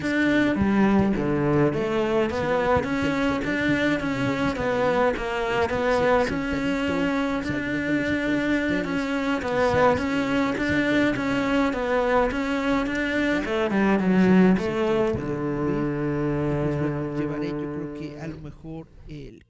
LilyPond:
\new Staff \with { instrumentName = "cello" } { \time 4/4 \tempo 4 = 105 d'4 g4 d4 a4 | b4 cis'4 d'4 cis'4 | b4 ais4 b4 cis'4~ | cis'4 d'2~ d'8 cis'8~ |
cis'8 b4 cis'4 d'4 cis'8~ | cis'8 b4 cis'4 d'4 a8 | g8 fis4 a4 d4.~ | d1 | }